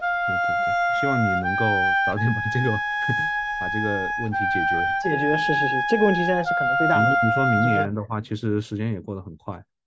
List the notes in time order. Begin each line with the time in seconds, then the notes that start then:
0.00 F5
1.42 G5
2.14 G#5
4.31 G5
5.02 G#5
6.44 F5